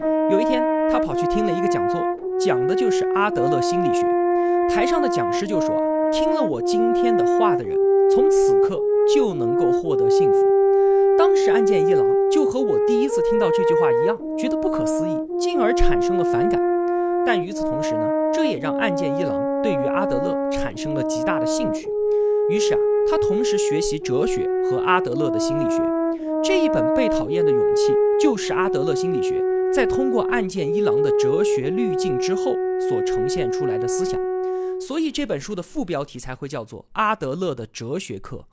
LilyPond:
\new Staff \with { instrumentName = "horn" } { \time 4/4 \tempo 4 = 55 dis'4 f'4 fis'4 f'4~ | f'4 dis'4 f'4 g'4 | gis'8 f'8 g'2~ g'8 gis'8 | ais'4 dis'4 f'2 |
dis'4 cis'2 dis'4 | gis'2 fis'4 e'4 | dis'4 gis'4 fis'2 | gis'4 fis'2. | }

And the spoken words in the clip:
有一天，他跑去听了一个讲座，讲的就是阿德勒心理学。台上的讲师就说啊，听了我今天的话的人，从此刻就能够获得幸福。当时案件一郎就和我第一次听到这句话一样，觉得不可思议，进而产生了反感。但与此同时呢，这也让案件一郎对于阿德勒产生了极大的兴趣。于是啊，他同时学习哲学和阿德勒的心理学。这一本《被讨厌的勇气》就是阿德勒心理学在通过岸见一郎的哲学滤镜之后所呈现出来的思想。所以这本书的副标题才会叫做《阿德勒的哲学课》，